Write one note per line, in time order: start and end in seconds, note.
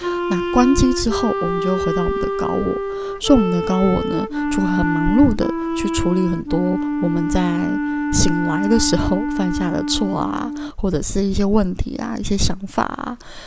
0.01 1.06 F4
1.06 3.20 G4
3.23 4.29 A4
4.29 5.36 D4
5.36 6.43 E4
6.43 10.70 D4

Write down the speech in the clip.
那关机之后，我们就会回到我们的高我，所以我们的高我呢，就会很忙碌的去处理很多我们在醒来的时候犯下的错啊，或者是一些问题啊、一些想法啊，